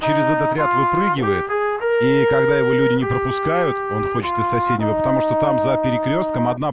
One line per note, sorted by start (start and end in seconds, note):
0.01 0.58 D#4
0.58 1.18 F4
1.22 1.49 G4
1.49 1.79 G#4
1.80 3.00 A#4
3.01 4.21 G4
4.22 4.79 F4
4.79 6.57 D#4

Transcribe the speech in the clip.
через этот ряд выпрыгивает, и когда его люди не пропускают, он хочет из соседнего, потому что там за перекрестком одна